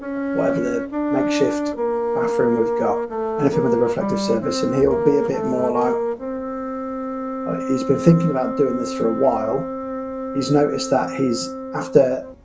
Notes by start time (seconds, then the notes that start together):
0.00 C#4
0.91 D4
1.76 A#3
3.08 A3
3.51 A#3
3.99 G3
4.40 C4
4.87 A#3
5.31 A3
5.72 A#3
6.18 C4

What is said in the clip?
whatever the makeshift bathroom we've got, anything with a reflective surface, and he'll be a bit more like. uh, He's been thinking about doing this for a while. He's noticed that he's after